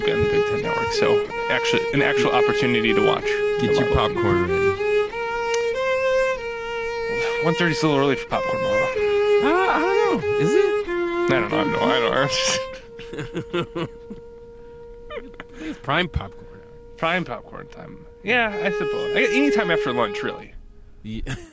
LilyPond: \new Staff \with { instrumentName = "violin" } { \time 4/4 \tempo 4 = 94 gis'4 ais'8 gis'8 ais'4 gis'4~ | gis'8 g'8 gis'4. f'8 g'8 gis'8 | ais'4 c''4 ais'2~ | ais'4 c''4 gis'4 ais'4 |
gis'4 f'4 ais'4 c''4 | ais'1~ | ais'1~ | ais'4 gis'2. | }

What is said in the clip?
be on the Big Ten Network. So actually, an actual opportunity to watch. Get your popcorn ready. 1.30 is a little early for popcorn, Marlo. Uh, I don't know. Is it? I don't know. I don't know. I don't know. It's prime popcorn. Prime popcorn time. Yeah, I suppose. I, anytime after lunch, really. Yeah.